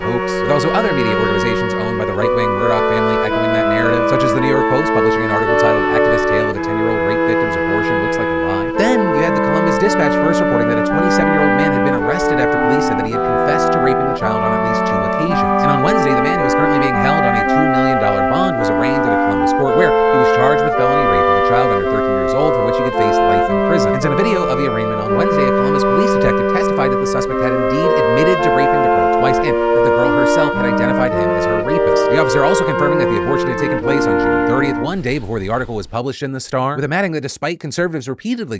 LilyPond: <<
  \new Staff \with { instrumentName = "flute" } { \time 4/4 \tempo 4 = 55 cis''2 d''4 e''8 d''8 | cis''4 d''4 b'2 | c''4 d''4 b'4 a'4 | g'4 d''2. |
e''4. f''16 g''16 f''2 | e''4 f''8 e''8 d''2~ | d''4 dis''4 f''4 d''4 | dis''4 d''8 c''4. ais'4 | }
  \new Staff \with { instrumentName = "oboe" } { \time 4/4 ais'2 b'2 | a'2 gis'2 | a'2 g'4 fis'4 | e'4 a'4 g'2~ |
g'2 c''4 d''4 | c''2. b'4~ | b'4 c''2 ais'4~ | ais'8 a'8 ais'4. a'8 f'4 | }
  \new Staff \with { instrumentName = "clarinet" } { \time 4/4 fis'2. e'4~ | e'4 fis'4 e'2~ | e'4 d'2~ d'8 c'8 | b4 a4 b8 c'8 d'8 b8 |
c'4 d'4 a'4 g'4~ | g'4 f'8 g'8 a'4 g'4~ | g'2 f'2 | dis'8 f'8 g'4 f'8. dis'16 d'4 | }
  \new Staff \with { instrumentName = "bassoon" } { \time 4/4 fis2 b8 a8 gis4 | a4 d4 e2 | a8 g8 fis4 g4 d4 | e4 fis4 g8 a8 b8 g8 |
c'4 b4 a4 b4 | c'8 b8 a8 g8 f4 g4~ | g4 c'8 ais8 a4 ais8 d'8 | g8 f8 dis4 f4 ais,4 | }
>>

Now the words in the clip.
hoax, with also other media organizations owned by the right wing Murdoch family echoing that narrative, such as the New York Post publishing an article titled Activist Tale of a 10 year old Rape Victim's Abortion Looks Like a Lie. But then you had the Columbus Dispatch first reporting that a 27 year old man had been arrested after police said that he had confessed to raping the child on at least two occasions. And on Wednesday, the man who is currently being held on a $2 million bond was arraigned at a Columbus court where he was charged with felony rape of a child under 13 years old for which he could face life in prison. And in a video of the arraignment on Wednesday, a Columbus police detective testified that the suspect had indeed admitted to raping the girl twice and that the girl herself had identified him as her rapist. The officer also confirming that the abortion had taken place on June 30th, one day before the article was published in the Star, with him adding that despite conservatives repeatedly